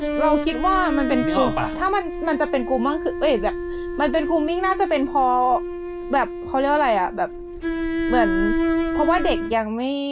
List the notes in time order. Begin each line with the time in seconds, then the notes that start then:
0.00 D4
0.45 D#4
1.88 F4
7.62 E4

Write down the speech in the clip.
เราคิดว่ามันเป็น groom นึกกออมกปะถ้ามันมันจะเป็น grooming คือ เอ้ยแบบ มันเป็น grooming น่าจะเป็นพอ แบบเขาเรียกว่าอะไรอะ แบบเหมือนเพราะว่าเด็กยังไม่